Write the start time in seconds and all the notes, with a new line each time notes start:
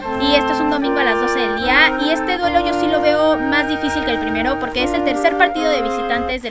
0.00 A3 C4 C5 A5
0.80 A#3 F4 D5 G5
1.59 C4 D#4 A#4
1.99 A4
2.40 D4 F4 A#4 F5
3.17 D#4 G5
4.75 D4 F4 F5
5.12 G4
5.54 C4 G#4 C5